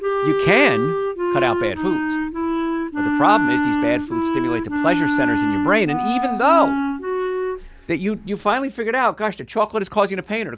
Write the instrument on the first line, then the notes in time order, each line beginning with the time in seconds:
clarinet
0.00 G4
1.15 F4
1.72 D#4
2.31 E4
2.92 D4
4.07 E4
4.67 D4
5.84 B3
6.41 C#4
6.99 F#4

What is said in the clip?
You can cut out bad foods. But the problem is these bad foods stimulate the pleasure centers in your brain. And even though that you, you finally figured out, gosh, the chocolate is causing the pain or the